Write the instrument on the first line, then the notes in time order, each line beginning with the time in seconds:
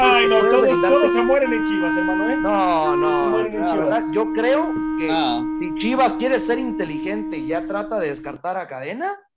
clarinet
0.01 G4
0.67 F4
1.42 D#4
2.81 F4
3.49 D#4